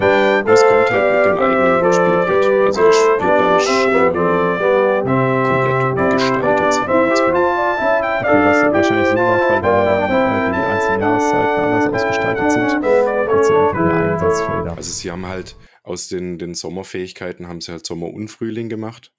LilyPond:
<<
  \new Staff \with { instrumentName = "trumpet" } { \time 4/4 \tempo 4 = 131 g''4 f''2 e''4 | d''2 c''4 d''4 | e''4 d''2 e''4~ | e''4 d''8 c''8 d''4 e''4 |
a''4. g''8 f''4 g''4 | a''4 g''2 a''4 | fis''2 g''4 fis''4 | e''8 d''8 cis''4 b'4 cis''4 | }
  \new Staff \with { instrumentName = "horn" } { \time 4/4 b'4 c''4 d''4 c''4~ | c''4 b'4 a'4 g'4~ | g'4 a'4 g'2~ | g'2. c''4~ |
c''8 d''8 e''4 d''4. c''8~ | c''4 d''4 c''8 ais'8 a'4~ | a'1 | b'4 a'4 gis'4 a'4 | }
  \new Staff \with { instrumentName = "trombone" } { \time 4/4 d'4 a'4 g'2 | a'4 g'4 e'4 d'4 | c'8 b8 c'4 b4 c'4~ | c'4 e'4 d'4 c'8 g'8 |
f'4 e'4 a'4 g'4 | f'8 e'8 f'8 e'16 d'16 e'2 | d'2 e'4 d'8 cis'8 | b4 cis'8 d'8 e'2 | }
  \new Staff \with { instrumentName = "tuba" } { \time 4/4 g4 a4 b4 c'4 | f4 g4 a4 b4 | c'4 f4 g4 c4~ | c4 c'4 b4 e'4 |
f'4 cis'4 d'4 e'4 | f'4 ais4 c'4 cis'4 | d'2 cis'4 d'4 | gis4 a4 e4 a4 | }
>>